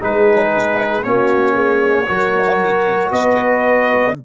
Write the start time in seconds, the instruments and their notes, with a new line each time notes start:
0.00 tuba G#3, trombone D#4, horn G#4, trumpet B4
1.03 tuba A#3, trombone C#4, horn F#4, trumpet C#5
1.53 horn G#4
2.07 tuba F#3, trombone F#4, horn A#4
3.11 tuba B3, horn B4, trumpet D#5